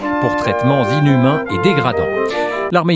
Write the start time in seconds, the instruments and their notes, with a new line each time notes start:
0.00 tuba D4, trombone F4, horn D5, trumpet A5
0.42 tuba A#3, trumpet G5
0.83 tuba G3
1.04 tuba C4, trombone E4, horn C5
1.30 horn A#4
1.45 trombone F4, horn A4, trumpet F5
1.52 tuba F3
1.88 tuba G3, trombone A#3, horn G4, trumpet D#5
2.12 tuba A3, trombone C4
2.29 tuba A#3, trombone D4, horn F4, trumpet D5
2.50 trombone E4, horn G4